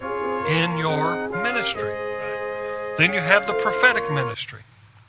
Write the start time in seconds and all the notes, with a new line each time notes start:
0.00 C#4 F4 G#4 C#5
0.23 C4
0.42 A#3 A#4
0.84 C4 D#4 G#4 F#5
1.30 C#4 F4 F5
1.51 G4 A#4
1.74 G#3 G#4 C5 D#5
3.04 C#4 C#5 F5
3.45 A3 F4 C5
3.90 A#3 A#4 C#5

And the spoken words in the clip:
in your ministry. Right. Then you have the prophetic ministry.